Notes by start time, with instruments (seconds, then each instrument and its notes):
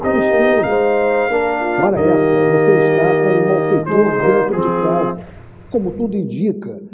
0.00 tuba C4, trombone D#4, horn G4, trumpet D#5
0.30 tuba A#3
0.63 tuba G#3, horn C5, trumpet F5
1.28 tuba A#3, trombone D4, horn A#4
1.60 horn F4
1.93 tuba D#3, trombone A#3, horn G4, trumpet D#5
3.85 trombone G#3, tuba G#3, horn D#4, trumpet C5
4.21 tuba G3, trombone A#3
4.51 tuba F3, trombone C4, horn F4, trumpet G#4